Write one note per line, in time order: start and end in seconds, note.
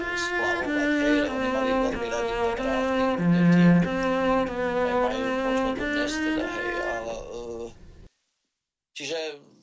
0.00 0.64 F4
0.65 1.26 D4
1.26 1.90 C4
1.94 2.57 A#3
2.57 3.18 C4
3.18 3.82 F3
3.84 4.47 C4
4.47 5.11 B3
5.11 5.75 C4
5.79 6.09 D4
6.09 6.40 D#4
6.40 7.04 F4